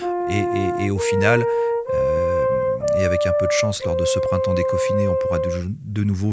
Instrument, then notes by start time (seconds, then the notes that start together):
horn
0.00 F4
0.95 A#4
1.85 C5
2.80 D5
3.80 C5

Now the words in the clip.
et, au final, euh, et avec un peu de chance, lors de ce printemps déconfiné, on pourra de, nouveau